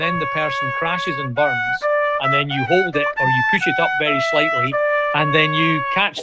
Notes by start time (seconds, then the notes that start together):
0.00 C#5
1.36 F#5
1.81 D5
2.22 E5
2.49 F#5
2.56 G5
2.67 F#5
2.93 D5
3.16 A5
3.60 F#5
4.05 E5
4.71 D5
5.16 C#5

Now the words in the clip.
then the person crashes and burns and then you hold it or you push it up very slightly and then you catch